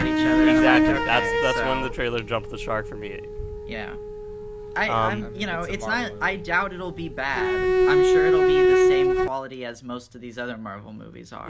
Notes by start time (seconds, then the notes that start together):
0.00 D#4
0.94 A#4
1.89 G#4
7.36 F#4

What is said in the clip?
at each other. and I'm Exactly. like, that's okay, that's when so- the trailer jumped the shark for me. Yeah. I, Um, I'm, you know, it's it's Marvel not. I doubt it'll be bad. I'm sure it'll be the same quality as most of these other Marvel movies are.